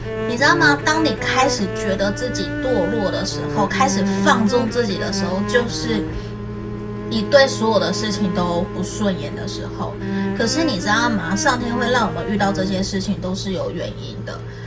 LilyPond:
\new Staff \with { instrumentName = "cello" } { \time 4/4 \tempo 4 = 150 a4 d4 a4 b4 | a4 d'2.~ | d'16 d4 g2 c'8 ais16~ | ais16 gis8 g8 gis4 dis4 gis8.~ |
gis1~ | gis1~ | gis4 g4 c'4 d'4 | dis'4 gis4 ais4 dis4 | }